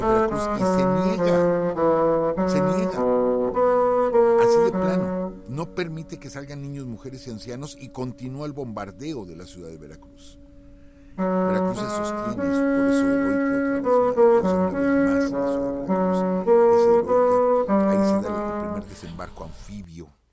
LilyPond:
\new Staff \with { instrumentName = "bassoon" } { \time 4/4 \tempo 4 = 102 a8 gis8 fis4 f4 e4 | fis4 b,4 b4 ais4 | fis4 cis'2.~ | cis'1~ |
cis'2. fis4 | gis4 cis'2~ cis'8 b8 | ais8 fis8 cis'4 cis4 fis4 | ais4 b4 g4 gis4 | }